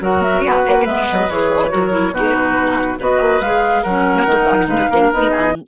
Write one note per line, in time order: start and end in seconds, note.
0.00 0.43 F#3
0.00 0.85 F#4
0.00 0.45 A#4
0.00 0.22 F#5
0.22 0.43 E5
0.44 0.66 B3
0.44 1.71 B4
0.44 0.85 F#5
0.66 0.86 A#3
0.85 1.07 G#3
0.85 1.29 B3
0.85 1.06 E5
1.09 1.29 F#3
1.09 1.30 D#5
1.29 1.72 E3
1.29 1.69 G#4
1.29 2.13 C#5
1.69 2.10 F#3
1.69 1.90 F#4
1.69 2.13 A#4
1.90 2.11 E4
2.10 2.95 B2
2.10 2.99 D#4
2.10 2.98 F#4
2.10 2.99 B4
2.99 3.20 B3
2.99 3.41 F#4
2.99 3.82 B4
2.99 3.41 D#5
3.20 3.40 A#3
3.40 3.83 G#3
3.40 3.86 G#4
3.40 3.82 F5
3.82 4.25 F#3
3.82 4.29 C#4
3.82 4.67 A#4
3.82 4.67 F#5
4.25 4.66 D#3
4.25 4.92 D#4
4.66 4.88 G#3
4.66 4.89 B4
4.66 5.11 F5
4.89 5.12 A#3
4.89 5.12 D4
4.89 5.30 A#4
5.12 5.55 B3
5.12 5.55 D#4
5.12 5.55 D#5
5.30 5.52 G#4